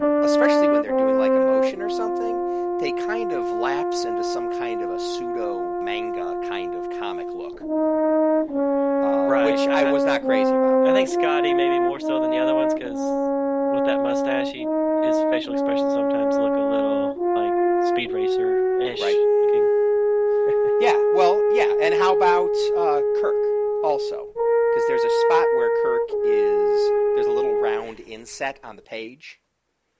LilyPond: \new Staff \with { instrumentName = "horn" } { \time 4/4 \tempo 4 = 69 d'4 c'4 f'2~ | f'1~ | f'8. dis'4 cis'2 c'16~ | c'8. f'4 dis'4 cis'4~ cis'16~ |
cis'8. dis'4 cis'2 f'16~ | f'8. fis'4 gis'2~ gis'16~ | gis'1 | ais'2 gis'2 | }